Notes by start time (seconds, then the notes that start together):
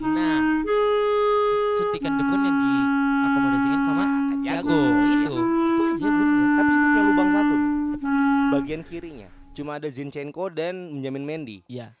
0.00 D#4
0.64 G#4
2.00 C#4
4.62 D4
5.32 E4
5.98 D4
7.99 C#4